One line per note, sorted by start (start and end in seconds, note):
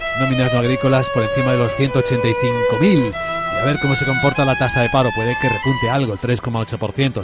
0.00 0.31 E5
0.31 0.62 D#5
0.63 1.87 C#5
1.87 3.12 B4
3.12 3.74 E5
3.74 4.34 F#5
4.34 4.97 G#5
5.01 5.62 A5
5.62 5.93 B5